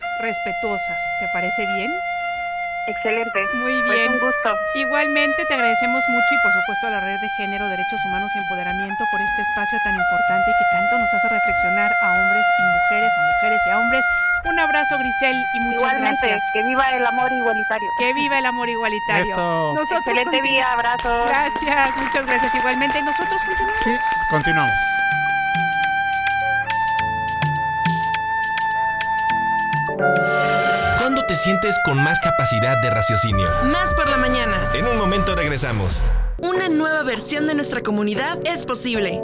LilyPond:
\new Staff \with { instrumentName = "trumpet" } { \time 4/4 \tempo 4 = 54 f''2. d''4 | dis''4 f''4 g''2 | gis''4 f''2.~ | f''4 g''2. |
ais''1 | a''2 g''2 | a''2. f''4 | e''8 f''16 g''16 e''4 d''2 | }